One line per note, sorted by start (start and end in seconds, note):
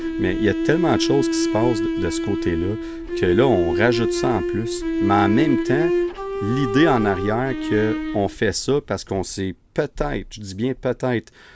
0.00 3.07 E4
3.08 4.81 F4
4.81 5.65 E4
5.65 6.09 F4
6.16 7.45 G4
7.45 8.32 D#4